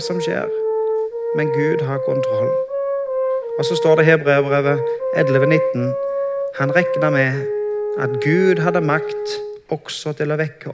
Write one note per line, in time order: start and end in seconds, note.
0.00 0.38 A#4
0.40 1.11 A4
1.11 1.88 A#4
1.92 2.67 C5
2.67 3.06 C#5
3.06 3.42 C5
3.42 4.19 A#4
4.21 4.59 G#4
4.63 4.98 A#4
4.98 5.75 C5
5.75 6.52 C#5
6.55 7.30 C5
7.30 9.61 G#4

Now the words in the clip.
som skjer, men Gud har kontroll. Og så står det i Hebrevet 11,19 han regna med at Gud hadde makt også til å vekke